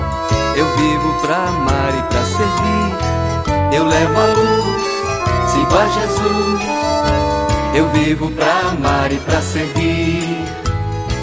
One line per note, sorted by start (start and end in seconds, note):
0.00 0.58 E4
0.58 1.73 F4
1.73 2.31 E4
2.32 2.90 F4
2.90 3.45 E4
3.45 4.03 D4
4.04 4.62 A4
4.63 5.19 G4
5.19 6.04 F4
6.04 6.62 G4
6.65 8.09 D4